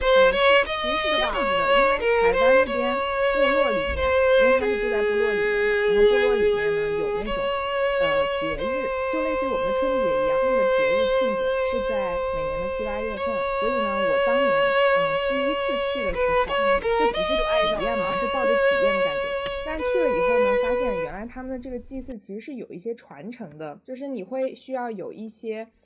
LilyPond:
\new Staff \with { instrumentName = "violin" } { \time 4/4 \tempo 4 = 91 c''8 cis''8 dis''4 cis''4 ais'8 c''8 | cis''2 c''4 gis'4~ | gis'2. cis''4~ | cis''4 c''2.~ |
c''1 | cis''1~ | cis''8 b'8 cis''8 ais'8 dis''4 cis''4~ | cis''2 b'2 | }